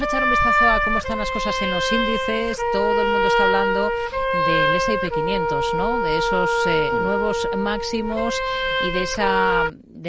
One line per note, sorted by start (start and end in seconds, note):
0.00 1.02 D5
1.04 2.57 C5
2.57 4.10 A#4
4.12 5.10 C5
5.10 8.15 A#4
8.15 9.17 C5
9.18 9.69 A#4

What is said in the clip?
a echar un vistazo a cómo están las cosas en los índices. Todo el mundo está hablando del S&P 500, ¿no? De esos eh, nuevos máximos y de esa, de